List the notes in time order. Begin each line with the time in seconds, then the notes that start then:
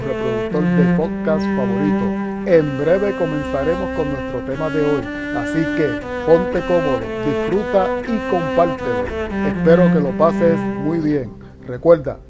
0.00 A3
0.50 F3
1.00 G3
2.48 C4
4.54 C#4
5.03 D4
6.01 B3
6.58 C4
7.02 A3
7.53 B3
8.06 C4
8.79 B3
9.09 A3
9.30 G3
9.54 F3
10.08 G3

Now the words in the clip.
reproductor de podcast favorito. En breve comenzaremos con nuestro tema de hoy, así que ponte cómodo, disfruta y compártelo. Espero que lo pases muy bien. Recuerda,